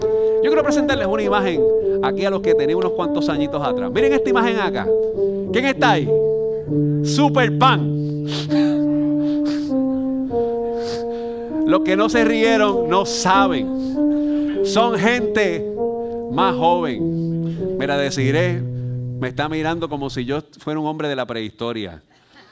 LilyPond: \new Staff \with { instrumentName = "tuba" } { \time 4/4 \tempo 4 = 99 a4 d'8 cis'8 b8 a8 g4 | a4 d'8 cis'8 b8 a8 g4 | a8 g8 fis8 d8 a4 d4~ | d2 d'2 |
c'4 ais2 dis'4 | d'8 c'8 ais4 c'4 d'4 | g4 gis4 ais4 b4 | e4 fis4 b,2 | }